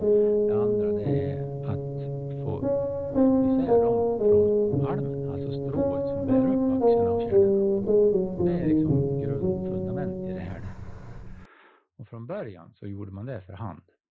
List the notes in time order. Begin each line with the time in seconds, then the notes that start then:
0.00 G#3
1.05 C#3
2.61 C#4
3.14 C4
3.67 A#3
4.19 G#3
4.72 C#3
5.75 C#4
6.28 C4
6.80 A#3
7.30 G3
7.86 G#3
8.12 F#3
8.38 F3
8.61 D#3
8.89 C#3
9.41 F#3